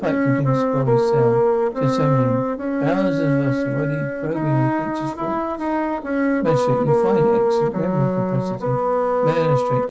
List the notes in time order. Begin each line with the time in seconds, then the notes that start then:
0.00 C#4
0.44 C4
0.85 A#3
1.73 C4
2.57 C#4
4.33 D#4
5.16 E4
5.58 D#4
6.03 C#4
6.43 B3
6.85 A#3
7.72 F#3
8.59 B3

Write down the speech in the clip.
fight continues to his cell. Transonium. Thousands of us are already probing the creature's faults. Magistrate, we find excellent memory capacity. Magistrate,